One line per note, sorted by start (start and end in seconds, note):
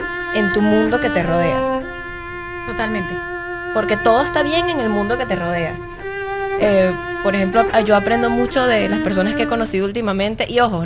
0.00 0.58 F4
0.58 0.89 D#4
0.89 1.20 D4
1.24 1.81 C4
1.81 5.99 F4
5.99 6.61 G4
6.64 7.53 F4
7.53 7.68 G4
7.71 7.86 G#4
7.86 8.48 G4
8.49 8.78 F4
8.78 9.09 D#4
9.10 9.72 D4